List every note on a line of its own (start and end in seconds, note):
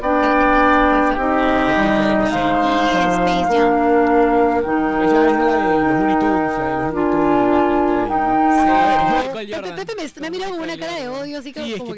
0.00 1.15 B3
0.00 1.18 D4
0.00 1.13 D5
0.00 1.16 G5
1.13 1.74 C4
1.13 3.48 D#4
1.13 2.28 G4
1.13 2.30 D#5
1.75 2.30 G3
2.30 2.88 G#3
2.30 3.50 C5
2.30 4.61 F5
2.91 3.47 F3
3.47 4.63 A#3
3.47 4.64 D4
3.47 8.67 A#4
4.62 5.80 D#3
4.62 6.93 D#4
4.62 6.92 G5
5.81 6.93 D#4
6.93 8.08 D4
6.93 8.08 F4
6.93 8.08 G#5
8.08 9.22 D#4
8.08 9.22 G5
8.67 9.22 C5